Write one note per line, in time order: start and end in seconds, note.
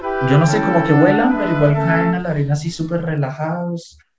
0.00 0.43 E4
0.00 0.45 G4
0.00 0.45 B4
0.00 0.88 G5
0.46 0.87 C#4
0.46 0.91 E4
0.46 1.29 A4
0.87 1.31 D4
0.87 1.73 D4
0.87 1.31 F#5
1.29 1.75 G#3
1.29 1.72 B4
1.29 2.18 E5
1.73 2.18 A3
1.73 2.16 C#4
1.73 2.17 A4